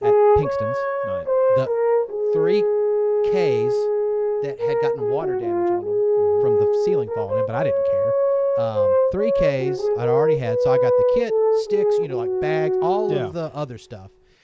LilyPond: \new Staff \with { instrumentName = "horn" } { \time 4/4 \tempo 4 = 144 gis'4 cis''2 c''4 | ais'4 gis'2.~ | gis'2. ais'4 | gis'8 fis'8 f'4 gis'2~ |
gis'4 ais'8 c''8 cis''2~ | cis''4 c''4 cis''4 fis'8 gis'8 | ais'4 b'2 a'4 | gis'4 fis'2. | }